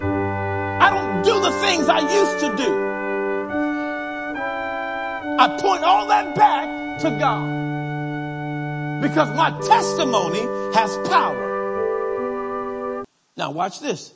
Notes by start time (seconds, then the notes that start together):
0.00 G2 D4 G4 B4
0.88 G3
1.31 C5
1.74 F#3 A4 D5
2.59 G3 G4 B4
3.47 D4 A4 F#5
4.34 C#4 E4 G5
5.21 D4 F#5
6.96 D3
9.55 G3 B4 D5
11.32 G4
11.74 A3
12.17 B3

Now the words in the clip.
I don't do the things I used to do. I point all that back to God. Because my testimony has power. Now watch this.